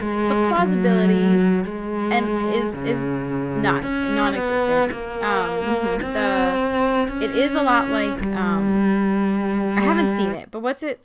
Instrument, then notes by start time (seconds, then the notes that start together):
cello
0.00 G#3
0.58 F#3
1.64 G#3
2.73 C#3
3.82 C#4
4.34 B3
4.91 A#3
6.01 C4
7.08 C#4
8.20 G3